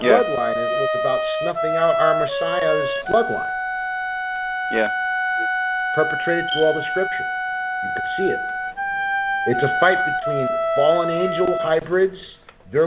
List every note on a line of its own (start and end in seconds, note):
0.00 1.52 D#5
1.54 2.28 E5
2.28 3.04 C#5
3.04 8.73 F#5
8.75 9.51 G5
9.51 10.22 F#5
10.22 11.73 E5